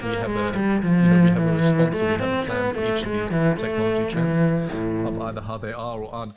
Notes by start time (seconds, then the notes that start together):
0.00 A#3
0.26 G#3
0.54 G3
0.82 F3
1.37 E3
1.92 A3
2.19 C4
2.47 B3
2.75 A3
3.04 G#3
3.31 E3
3.57 A3
4.13 E3
4.72 A2